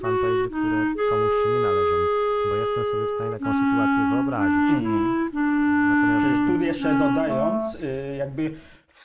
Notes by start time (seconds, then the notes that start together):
0.00 F#4
0.49 D#4
0.95 G#4
3.39 C#4
4.35 D4
4.81 E4
5.32 D4
6.77 C#4
7.24 A3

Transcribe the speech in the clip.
fanpage'y, które komuś się nie należą, bo jestem sobie w stanie taką sytuację wyobrazić. Mm. Natomiast Przecież tu jeszcze dodając, y, jakby w